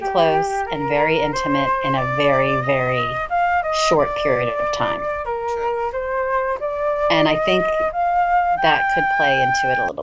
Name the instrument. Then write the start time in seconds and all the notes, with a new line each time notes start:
flute
0.00 G4
0.66 A#4
1.32 C5
1.96 D5
2.62 D#5
3.29 F5
3.62 D#5
3.97 D5
5.25 A#4
5.92 C5
6.60 D5
7.24 D#5
7.92 F5
8.57 G5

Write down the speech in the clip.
close and very intimate in a very, very short period of time. True. And I think that could play into it a little